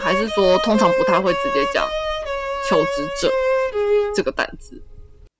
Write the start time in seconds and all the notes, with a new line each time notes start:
0.00 C#5
0.27 D#5
0.72 C5
1.26 C#5
1.75 D#5
2.25 C#5
3.25 C5
3.71 G#4